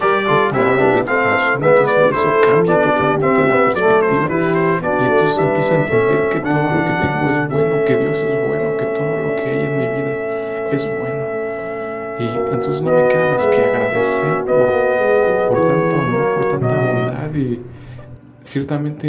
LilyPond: <<
  \new Staff \with { instrumentName = "trumpet" } { \time 4/4 \tempo 4 = 112 d''4 e''4 f''4 e''8 d''8 | c''4 d''4 e''4 d''8 c''8 | b'8 c''8 d''4 e''2 | fis''2 e''2~ |
e''1~ | e''1 | dis''4 e''2 dis''4~ | dis''4 cis''2 dis''4 | }
  \new Staff \with { instrumentName = "horn" } { \time 4/4 ais'8 a'8 g'4 a'4 b'4 | a'4. g'4. a'4 | g'4 fis'4 b'4 a'4~ | a'1~ |
a'1~ | a'2. fis'4~ | fis'4 gis'4 fis'2 | gis'2 fis'2 | }
  \new Staff \with { instrumentName = "trombone" } { \time 4/4 g'8 f'8 e'8 d'8 c'4 b4 | e'4 d'4 c'8 b8 a4 | e'4 d'2 cis'4 | d'2 cis'2~ |
cis'1~ | cis'1 | b2 cis'4 b4~ | b2 ais4 fis4 | }
  \new Staff \with { instrumentName = "tuba" } { \time 4/4 g4 c'8 b8 a4 gis4 | a4 b4 c'4 fis4 | e4 b8 a8 g4 a4 | d8 e8 fis8 d8 a2~ |
a1~ | a2. ais4 | b4 gis4 ais4 b8 ais8 | gis8 fis8 e4 fis4 b,4 | }
>>